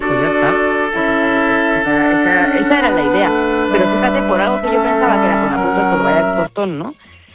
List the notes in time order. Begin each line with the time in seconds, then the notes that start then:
0.00 D4 F#4 A4 D5
0.92 C#4 E4 E5
1.83 D4 F#5
2.30 C#4
2.78 B3 B4
3.22 A3
3.68 G3 E5
4.61 A3 C#4 A4
5.05 G3
5.49 F#3 A#4 F#5
6.01 E5